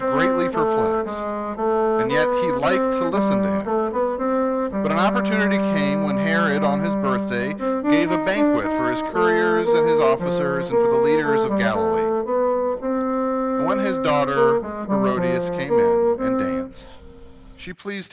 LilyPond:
\new Staff \with { instrumentName = "bassoon" } { \time 4/4 \tempo 4 = 115 c'4 a4 gis4 a4 | b4 c'4 g4 a8 b8 | c'4 g2.~ | g2~ g8 c'8 d'8 dis'8 |
d'8 dis'4 a4 ais4 f8~ | f8 ais4 a8 g8 a4 b8~ | b8 c'2. ais8 | gis8 g8 f4 ais4 c'4 | }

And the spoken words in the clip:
greatly perplexed, and yet he liked to listen to him. But an opportunity came when Herod, on his birthday, gave a banquet for his couriers and his officers and for the leaders of Galilee. And when his daughter Herodias came in and danced, she pleased